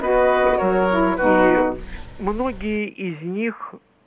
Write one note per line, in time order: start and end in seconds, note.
0.00 0.58 B3
0.00 0.88 F#4
0.00 0.58 B4
0.00 0.58 D#5
0.58 1.18 F#3
0.58 1.16 A#4
0.58 1.16 C#5
0.89 1.19 E4
1.16 1.76 B2
1.16 1.77 D#4
1.16 1.75 F#4
1.16 1.74 B4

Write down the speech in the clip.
Э, и многие из них